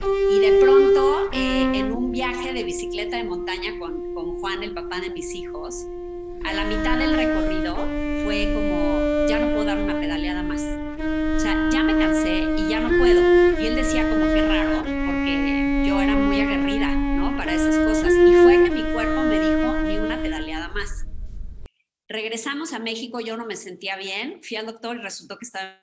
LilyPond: \new Staff \with { instrumentName = "viola" } { \time 4/4 \tempo 4 = 93 g'2 c'4 f'4~ | f'1~ | f'2 dis'2 | d'1~ |
d'4 dis'2. | f'4 dis'2 cis'4~ | cis'2. dis'4 | f'4 dis'2. | }